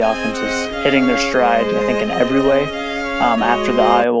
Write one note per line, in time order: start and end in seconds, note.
0.00 0.69 C4
0.00 3.38 G#4
0.00 1.01 D#5
0.00 0.33 G#5
0.33 0.67 F#5
0.71 1.38 C#4
0.71 1.32 F5
1.01 1.35 C#5
1.32 2.03 C5
1.32 2.67 D#5
1.39 2.04 G#3
2.03 2.68 C4
2.03 3.03 D#5
2.68 3.36 C#4
2.68 3.37 F5
3.03 3.71 C#5
3.37 4.04 G#3
3.37 4.04 F#4
3.37 4.04 D#5
3.71 4.04 C5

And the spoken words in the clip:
offense is hitting their stride. I think in every way um, after the Iowa